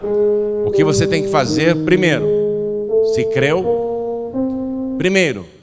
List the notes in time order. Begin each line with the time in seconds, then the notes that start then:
0.01 G#3
0.72 G3
1.45 D#3
2.17 G#3
2.88 A3
3.63 A#3
4.33 C4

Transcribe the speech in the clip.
O que você tem que fazer, primeiro, se creu, primeiro,